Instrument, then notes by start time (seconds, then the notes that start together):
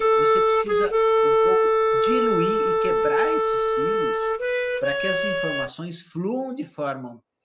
clarinet
0.00 A4
0.66 G#4
0.90 A4
4.39 B4
4.82 C#5